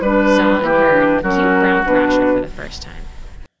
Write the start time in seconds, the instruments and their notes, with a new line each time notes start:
0.00 bassoon G3, clarinet D4, flute B4, oboe B4
0.61 bassoon E3, clarinet E4, oboe G4
0.90 clarinet D4
1.22 bassoon F#3, clarinet C#4, oboe F#4, flute A#4
1.84 bassoon B2, clarinet D4, flute B4